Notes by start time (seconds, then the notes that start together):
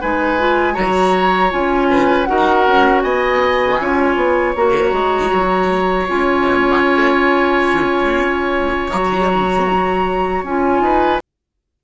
0.00 G#3 D#4 B4 G#5
0.38 F4
0.73 F#3 F#4 C#5 A#5
1.50 C#4 F4 G#5
1.90 B4
2.24 D#4 F#4 A#4 F#5
2.67 C#4
3.01 B3 D#5 G#5
3.79 C#4 F4 C#5
4.15 B3
4.55 A#3 F#4 A#5
4.92 G#3
5.31 F#3
6.07 C#4 F4 G#5
8.90 F#3 F#4 A#5
10.42 C#4 F4 G#5
10.80 D#4 B4